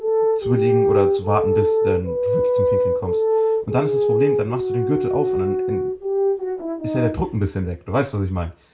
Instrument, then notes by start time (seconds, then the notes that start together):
horn
0.00 A4
0.40 G4
1.22 A4
2.04 B4
3.04 A4
3.67 G#4
4.46 F#4
6.00 G4
6.38 F#4
6.60 E4
6.79 D#4